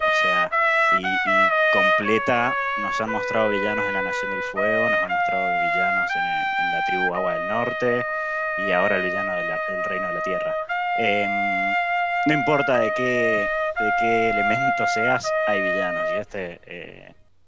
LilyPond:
\new Staff \with { instrumentName = "trumpet" } { \time 4/4 \tempo 4 = 118 dis''4 e''4 fis''8 e''8 dis''4 | cis''2 b'2~ | b'4 dis''4 f''2 | g''2 dis''2~ |
dis''1~ | dis''4 f''2.~ | f''4 dis''2 f''4~ | f''2 dis''2 | }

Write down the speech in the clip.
O sea, y, completa, nos han mostrado villanos en la Nación del Fuego, nos han mostrado villanos en, en la tribu Agua del Norte y ahora el villano del Reino de la Tierra. Em, no importa de qué, de qué elemento seas, hay villanos. Y este eh,